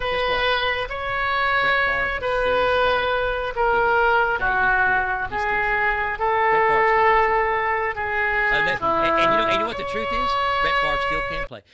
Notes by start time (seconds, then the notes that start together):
0.00 B4
0.89 C#5
2.21 B4
3.55 A#4
4.39 F#4
5.30 G#4
6.18 A4
7.95 G#4
8.80 E4
9.71 C#5